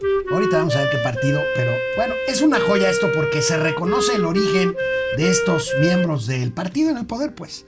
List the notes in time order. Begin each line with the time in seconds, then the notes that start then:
0.00 G4
0.23 F#4
0.66 D5
1.14 C5
2.50 A#4
3.83 G#4
4.32 G4
4.73 C5
5.19 A#4
5.66 C5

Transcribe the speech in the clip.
Ahorita vamos a ver qué partido, pero bueno, es una joya esto porque se reconoce el origen de estos miembros del partido en el poder, pues.